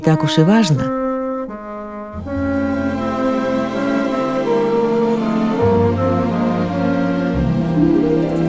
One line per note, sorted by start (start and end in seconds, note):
0.00 0.74 D#4
0.75 1.47 C4
1.47 2.21 G#3
2.25 2.97 C#4
2.97 3.71 C4
3.72 4.09 C#4
4.09 4.44 C4
4.44 5.18 A#3
5.19 5.56 G#3
5.56 5.93 A#3
5.96 6.28 C4
6.28 6.65 G#3
6.69 7.43 C#4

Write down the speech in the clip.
так уж и важно.